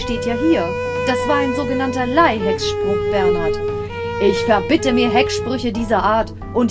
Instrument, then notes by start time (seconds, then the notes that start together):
violin
0.00 B4
2.38 A4
2.59 G#4
3.88 A#4
4.77 G#4